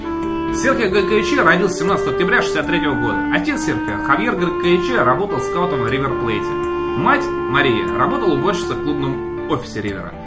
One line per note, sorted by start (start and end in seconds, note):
0.00 0.87 E4
0.88 1.75 F4
1.75 2.60 G4
2.60 3.47 D4
3.47 4.34 D#4
4.34 5.21 F4
5.26 6.06 G4
6.06 9.54 F4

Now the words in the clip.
Серхио Гайкаичи родился 17 октября 1963 года. Отец Серхио, Хавьер Гайкаичи, работал скаутом в Ривер Плейте. Мать, Мария, работала уборщицей в клубном офисе Ривера.